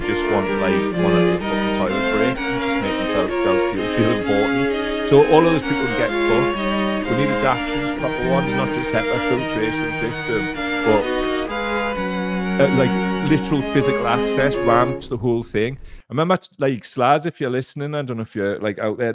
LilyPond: <<
  \new Staff \with { instrumentName = "violin" } { \time 4/4 \tempo 4 = 128 ais'2 d''4 dis''4 | f''4 fis''8 f''8 dis''4 cis''4 | dis''4 f''4 dis''4 gis''4 | fis''4 f''4 dis''4 f''4~ |
f''4 g''2 f''4 | dis''8 g''4 fis''4 f''4 dis''8~ | dis''8 f''4 fis''2~ fis''8~ | fis''4 dis''8 cis''8 dis''4 cis''4 | }
  \new Staff \with { instrumentName = "violin" } { \time 4/4 f'4 g'4 gis'4 ais'4 | c''4 ais'4. gis'8 ais'4 | gis'1 | ais'8 c''8 cis''2 c''4 |
ais'1~ | ais'2. gis'8 fis'8~ | fis'8 b'2 ais'4.~ | ais'4 gis'2. | }
  \new Staff \with { instrumentName = "viola" } { \time 4/4 d'4. dis'8 f'4 dis'4 | c'4 cis'4 dis'4 f'4 | dis'4 cis'4 dis'2 | cis'8 dis'8 f'4 dis'2 |
d'4 dis'2~ dis'8 d'8 | dis'2~ dis'8 d'4 dis'8~ | dis'8 gis'4 cis'2~ cis'8~ | cis'4. c'16 ais16 c'4 f'4 | }
  \new Staff \with { instrumentName = "cello" } { \time 4/4 ais8 a8 g4 f4 g4 | a4 ais4 c'4 ais4 | c'4 cis'2 c'4 | ais4 gis4 g4 gis4 |
ais4 dis8 f8 g8 dis8 ais4 | dis2~ dis8 ais4 b8 | ais8 gis4 fis2~ fis8~ | fis4 gis2 cis4 | }
>>